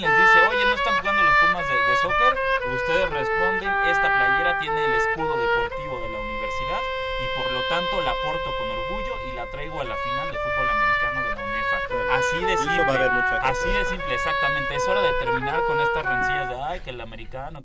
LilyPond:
\new Staff \with { instrumentName = "oboe" } { \time 4/4 \tempo 4 = 116 a'4 b'8 cis''8 d''4 cis''4 | d''8 c''8 b'4 a'4 g'4~ | g'4 a'4 ais'4 c''4~ | c''1~ |
c''2. cis''4 | d''2 cis''4 b'4 | a'8 g'8 fis'4 b'4 cis''4~ | cis''8 b'4 ais'16 gis'16 ais'4 fis'4 | }